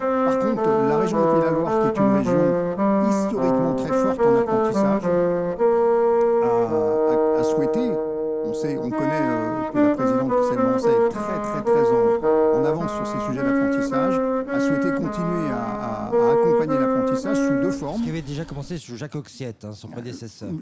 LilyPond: \new Staff \with { instrumentName = "bassoon" } { \time 4/4 \tempo 4 = 108 c'4 a4 e4 a8 g8 | f4 g4 c4 c'8 ais8 | a8 g8 f4 ais2 | dis1 |
dis'4. d'8 c'8 b8 c'8 ais8 | gis4 ais4 dis4 gis4 | cis'4 c'4 cis'4 gis4~ | gis4 ais4 c'4 cis'4 | }